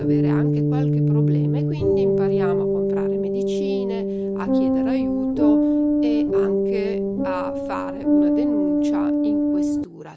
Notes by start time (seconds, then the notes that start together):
0.00 D3
1.80 G3
4.45 C4
5.37 D4
6.28 G3
7.16 C#4
8.03 D4